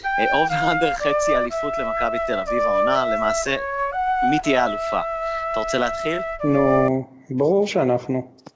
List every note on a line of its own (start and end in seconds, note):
0.03 0.49 G5
0.49 0.98 F5
0.99 1.48 D5
1.49 2.46 E5
2.46 2.95 D5
2.95 3.44 E5
3.45 3.92 C#5
3.92 4.41 F#5
4.43 6.39 E5
6.39 6.88 D5